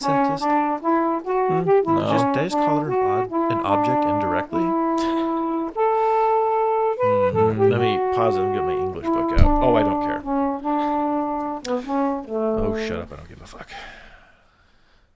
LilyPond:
\new Staff \with { instrumentName = "saxophone" } { \time 4/4 \tempo 4 = 147 cis'4 d'4 e'4 fis'4 | g'8 e'8 cis'4 d'4 fis'4 | e'4 d'2 e'4~ | e'2 a'2~ |
a'4 b'4 a'8 g'8 fis'4~ | fis'2 e'4 d'4~ | d'4 cis'4 d'2~ | d'8 b8 cis'4 a2 | }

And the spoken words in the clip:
sexist? Mm, no. Just, did I just call her an odd an object indirectly? Hmm. Let me pause it and get my English book out. Oh, I don't care. Oh, shut up! I don't give a fuck.